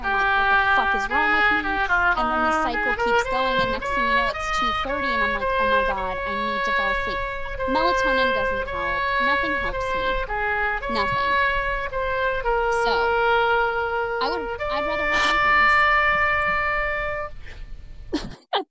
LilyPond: \new Staff \with { instrumentName = "oboe" } { \time 4/4 \tempo 4 = 111 g'2 gis'4 g'8 f'8 | dis'4 gis'8 ais'8 c''4 cis''4 | dis''4 cis''4 c''4 cis''4~ | cis''2 c''2 |
cis''2 c''4 gis'4 | cis''2 c''4 ais'4~ | ais'2. d''4~ | d''1 | }